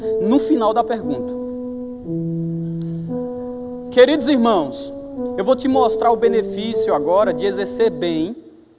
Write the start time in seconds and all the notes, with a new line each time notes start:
0.00 A3
1.01 B3
2.04 E3
3.08 B3
4.13 C#4
5.16 B3
5.72 A3
6.20 G3
6.70 A3
7.21 B3